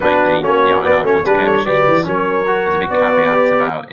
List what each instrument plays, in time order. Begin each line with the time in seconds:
0.00 tuba B3, trombone D4, horn F#4, trumpet B4
0.42 tuba A#3, trombone C#4, trumpet C#5
0.82 trombone B3, tuba B3, trumpet D5
1.02 tuba A3, trombone C#4, trumpet C#5
1.25 tuba G3, trombone D4, horn G4, trumpet B4
1.44 horn A4, trumpet C#5
1.65 tuba F#3, trombone G4, horn B4, trumpet D5
1.87 tuba E3
2.03 tuba F#3, trombone C#4, horn A#4, trumpet C#5
2.46 trombone F#4
2.87 tuba B3, horn B4, trumpet D5
3.31 trombone G4